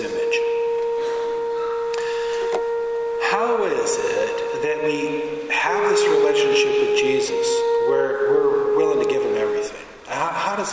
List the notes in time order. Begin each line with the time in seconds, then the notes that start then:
0.00 A#4
5.66 G#4
7.28 A#4
8.08 G#4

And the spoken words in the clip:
image. how is it that we have this relationship with Jesus where we're willing to give him everything? How, how does